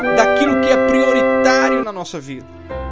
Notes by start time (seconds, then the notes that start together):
0.00 B3 G4 D5 G5
0.46 C4 C5 E5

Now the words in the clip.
daquilo que é prioritário na nossa vida.